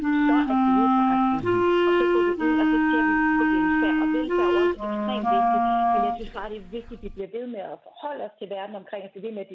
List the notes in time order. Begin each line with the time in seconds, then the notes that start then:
0.00 D4
0.45 C4
1.42 F4
2.36 D#4
4.26 F4
4.75 G#3
5.23 A#3